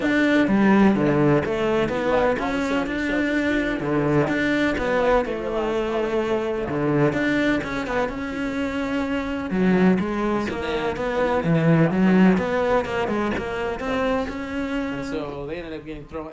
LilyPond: \new Staff \with { instrumentName = "cello" } { \time 4/4 \tempo 4 = 126 d'4 g4 d4 a4 | b4 cis'4 d'2 | d4 d'4 b4 a4~ | a2 d4 d'4 |
cis'8 b8 cis'2. | fis4 gis4 ais4 b4 | e4 fis4 b4 ais8 gis8 | ais4 c'4 cis'2 | }